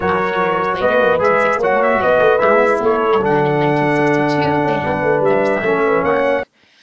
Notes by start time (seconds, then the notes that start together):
0.00 F#3 F#4 A#4 C#5
0.80 B3 B4 D#5
1.00 A#3
1.18 G#3 G#4 E5
1.56 A#3 F#4 C#5
1.62 F#5
1.82 E5
2.00 B3 B4 D#5
2.19 A3
2.38 G#3 E4 E5
2.82 A3 A4 C#5
3.21 D3 D4 F#5
4.43 D4
4.61 C#4
4.82 B3 B4
5.03 A3
5.20 G3 E5
5.62 A3 C#4 A4
5.85 B4
6.03 A#3 C#5 F#5